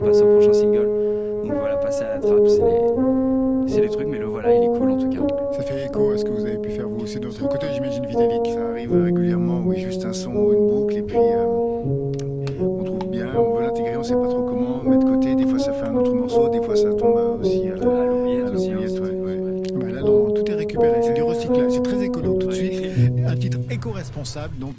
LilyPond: \new Staff \with { instrumentName = "tuba" } { \time 4/4 \tempo 4 = 81 gis2 cis'4 gis8 ais8 | c'4 gis4 ais8 c'8 cis'4 | gis2 cis'4 ais4 | f4 fis4 gis4 ais4 |
cis4 fis4 ais4 b4 | c'4 cis'8 b8 ais8 gis8 ais8 fis8 | b4 fis2 gis4 | ais4 b4 fis4 b,4 | }